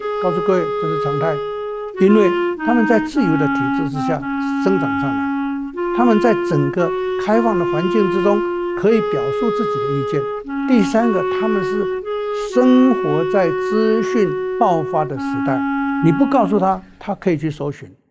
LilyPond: \new Staff \with { instrumentName = "clarinet" } { \time 4/4 \tempo 4 = 115 gis'2.~ gis'8. fis'16 | f'4 dis'4 cis'4. c'8 | cis'2. f'4~ | f'4 fis'4 f'2~ |
f'4 gis'2. | cis'4 fis'2 gis'4 | fis'1~ | fis'4 cis'2. | }